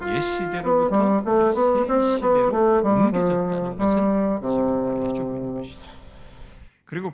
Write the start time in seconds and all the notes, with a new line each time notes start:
0.00 F4
0.63 B3
0.90 G3
1.25 A3
1.54 B3
1.88 C4
2.20 B3
2.51 A3
2.82 G3
3.11 F3
3.78 G3
4.40 C3